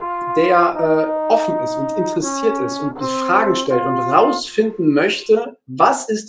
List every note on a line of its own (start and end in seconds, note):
0.00 0.73 F4
0.73 2.20 D#4
2.20 2.94 C#4
2.99 3.69 C4
3.69 4.43 F4